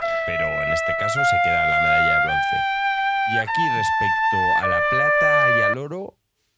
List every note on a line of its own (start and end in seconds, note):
0.00 1.15 E5
1.15 2.27 F5
2.27 3.42 G5
3.46 4.62 A5
4.62 5.74 D5